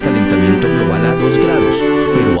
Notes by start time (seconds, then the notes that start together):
0.00 G3 B3 D4 G4
0.31 F#3
0.61 E3 E4
0.90 G4
1.20 C3 E4 A4
1.77 D3 D4 F#4
2.09 C4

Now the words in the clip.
calentamiento global a 2 grados, pero